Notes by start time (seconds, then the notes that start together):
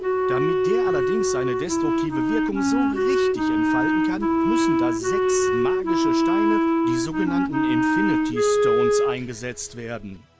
0.00 F#4
1.66 E4
2.08 D#4
2.52 C#4
2.93 F#4
3.34 D#4
4.18 E4
5.00 F#4
5.83 E4
7.09 D#4
7.26 C#4
7.50 D#4
8.32 G#4